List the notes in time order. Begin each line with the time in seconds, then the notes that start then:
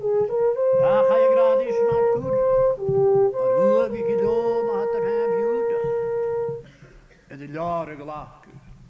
0.00 G#4
0.28 A#4
0.55 C5
1.65 A#4
2.21 C5
2.77 G4
3.33 C5
3.88 A#4